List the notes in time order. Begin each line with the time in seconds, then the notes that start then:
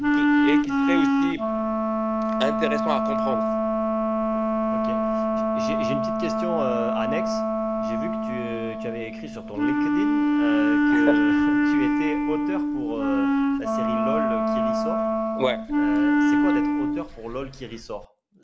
0.00 D4
0.65 C#4
1.36 A3
9.55 D4
12.95 C#4
13.61 A3
15.68 D4